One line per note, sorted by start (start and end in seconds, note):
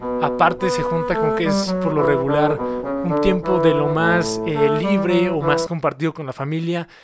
0.00 0.55 B2
0.59 1.11 B3
1.11 1.39 A3
1.44 1.65 G3
1.65 1.94 F#3
1.96 2.24 E3
2.26 2.55 D3
2.56 2.82 B2
2.82 3.08 C#3
3.08 3.36 D3
3.42 3.96 E3
3.96 4.52 A2
4.53 4.81 A3
4.82 5.07 G3
5.07 5.35 F#3
5.40 5.67 E3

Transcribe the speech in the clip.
aparte se junta con que es por lo regular un tiempo de lo más eh, libre o más compartido con la familia.